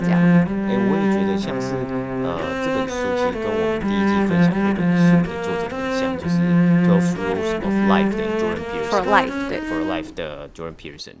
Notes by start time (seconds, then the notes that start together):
0.00 F3
0.46 G3
1.41 C3
2.41 C4
2.88 B3
3.33 A3
3.82 G3
4.29 F3
4.52 G3
4.77 F3
5.25 A#3
5.70 C4
6.24 F3
7.15 A#3
7.36 A3
7.64 G3
8.11 A3
8.57 A#3
9.04 C4
9.28 C#4
9.53 D#4